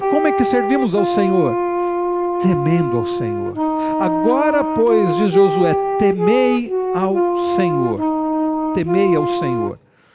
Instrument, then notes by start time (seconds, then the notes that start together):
saxophone
0.00 G4
0.91 F4
3.53 D#4
4.84 F4
5.28 G4
6.14 G#4
6.65 F#4
7.08 F4
7.94 D#4
8.81 F4